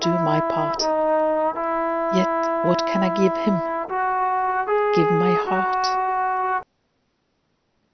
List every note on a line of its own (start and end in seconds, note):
0.00 0.78 E4
0.79 1.54 D#4
1.54 3.88 E4
3.89 4.66 F#4
4.66 5.44 G#4
5.45 6.62 F#4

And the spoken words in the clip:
do my part. Yet what can I give him? Give my heart.